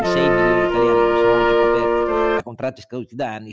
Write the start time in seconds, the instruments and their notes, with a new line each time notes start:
0.00 bassoon F3, clarinet F4, oboe A4, flute D#5
0.69 bassoon A#3, oboe A#4, flute D5
2.07 bassoon A3, oboe C5